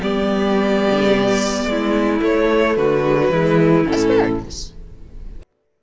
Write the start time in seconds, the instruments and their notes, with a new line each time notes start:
0.00 cello G3, viola B3, violin G4 D5
1.65 cello G#3, violin E4
2.19 viola A3, cello A3, violin C#5
2.76 cello D3, violin F#4 B4
3.06 viola G#3
3.17 viola F#3
3.29 cello E3, viola G#3, violin E4
3.85 cello A2, viola C#4, violin A4